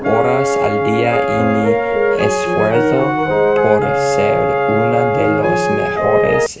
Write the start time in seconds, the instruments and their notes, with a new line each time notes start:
0.00 tuba C#4, trombone C#4, horn G#4, trumpet F5
1.08 trombone G#4, horn C#5
1.37 tuba C4
1.63 tuba A#3, trombone A#4
1.92 tuba G#3
2.17 tuba F#3, trombone G#4, trumpet G#5
2.45 tuba F3
2.71 tuba D#3, trombone A#4, trumpet F#5
2.99 trombone F#4, horn C5
3.17 horn A#4
3.25 tuba G#3, trombone D#4, horn C5
3.56 trombone G#4
3.78 tuba C#3, horn C#5, trumpet F5
5.15 tuba D#3
5.42 tuba F3, trumpet G#5
5.69 tuba F#3
5.96 tuba G#3, horn C5, trumpet D#5
6.24 tuba A#3, horn A#4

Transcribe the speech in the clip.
horas al día y mi esfuerzo por ser una de los mejores